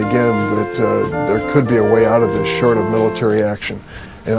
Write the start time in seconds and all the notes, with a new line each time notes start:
0.00 D4 F4 A#4 F5
0.27 D#4
0.55 F4 A4 C5
1.11 D4 F5
1.38 C4
1.64 A#3 F4 D5
2.18 E3 G4 C5
2.71 F3 A3 F4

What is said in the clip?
again that uh, there could be a way out of this short of military action. and